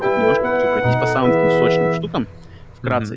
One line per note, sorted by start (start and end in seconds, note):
0.00 0.19 G3
0.00 0.83 E4
0.00 0.99 B4
0.00 0.41 G5
0.19 0.39 A3
0.42 0.83 B3
0.42 1.23 F#5
0.83 1.24 B2
0.83 1.18 D#4
0.99 1.19 A4
1.18 2.05 E3
1.18 2.00 B3
1.18 2.02 G#4
1.18 2.04 E5